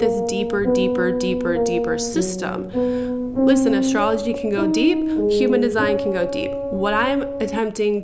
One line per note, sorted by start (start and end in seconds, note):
0.00 0.61 A#3
0.64 1.55 B3
1.55 2.14 A#3
2.14 2.73 F#3
2.73 3.34 B3
3.35 3.95 C4
3.95 4.55 C#4
4.57 5.16 D#4
5.16 5.77 G#3
5.78 7.59 C#4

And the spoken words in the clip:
this deeper, deeper, deeper, deeper system. Listen, astrology can go deep, human design can go deep. What I'm attempting